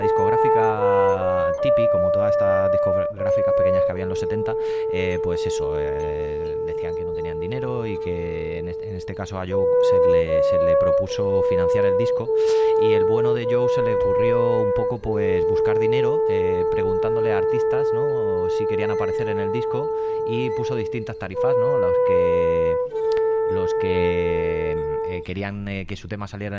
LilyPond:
\new Staff \with { instrumentName = "horn" } { \time 4/4 \tempo 4 = 76 a'4 b'8 cis''8 d''2 | cis''4 a'2.~ | a'1 | b'4 cis''4 b'4. a'8~ |
a'4 b'2 a'4~ | a'1~ | a'2. b'4~ | b'4 a'2. | }